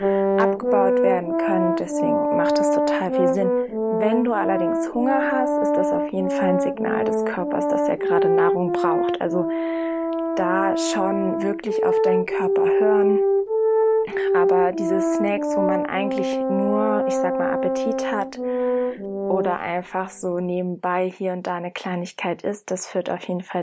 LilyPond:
\new Staff \with { instrumentName = "horn" } { \time 4/4 \tempo 4 = 98 g4 b4 e'4 d'4~ | d'4 c'8 b8 a4 e'4 | d'2 cis'4 a4 | d'4 g'4 f'4 e'4~ |
e'2. a'4 | g'2 a'4 g'4 | e'4 d'4 c'2~ | c'2 b4 g4 | }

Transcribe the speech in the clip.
abgebaut werden können. Deswegen macht das total viel Sinn. Wenn du allerdings Hunger hast, ist das auf jeden Fall ein Signal des Körpers, dass er gerade Nahrung braucht. Also da schon wirklich auf deinen Körper hören. Aber diese Snacks, wo man eigentlich nur, ich sag mal, Appetit hat oder einfach so nebenbei hier und da eine Kleinigkeit ist, das führt auf jeden Fall